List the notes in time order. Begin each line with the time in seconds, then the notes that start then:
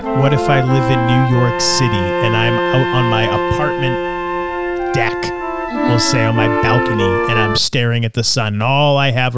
0.00 A3 C4 C5 E5
0.33 F4 F5
0.64 C4 E4 G5
1.30 F3 F4 A5
4.46 F4
4.77 G5
5.04 A5
5.39 E4
5.67 E4 E5
5.73 D4
6.02 C#4
6.32 D4 F4 A4
6.64 C4
6.96 A#3 D5
7.28 A3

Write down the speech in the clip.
What if I live in New York City and I'm out on my apartment deck, Mm-hmm. we'll say on my balcony, and I'm staring at the sun, and all I have